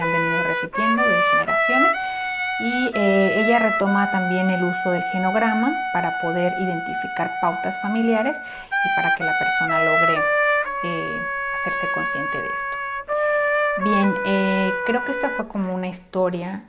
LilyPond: \new Staff \with { instrumentName = "trumpet" } { \time 4/4 \tempo 4 = 124 b'4. cis''8 d''4 e''4 | fis''2 e''2 | fis''1~ | fis''1~ |
fis''2 g''4 fis''4 | e''4 d''4 cis''2~ | cis''2. d''4~ | d''8 cis''8 b'2. | }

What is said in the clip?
han venido repitiendo de generaciones. Y ella retoma también el uso del genograma para poder identificar pautas familiares y para que la persona logre eh, hacerse consciente de esto. Bien, eh, creo que esta fue como una historia